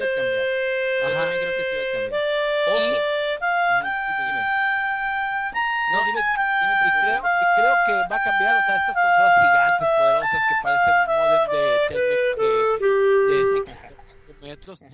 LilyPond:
\new Staff \with { instrumentName = "clarinet" } { \time 4/4 \tempo 4 = 141 c''1~ | c''4 d''2. | f''4 g''2.~ | g''4 ais''4. gis''8 g''4~ |
g''4 f''2 g''4~ | g''4 f''2 e''4 | a''4 f''4 e''4 d''4 | b'4 a'4 g'2 | }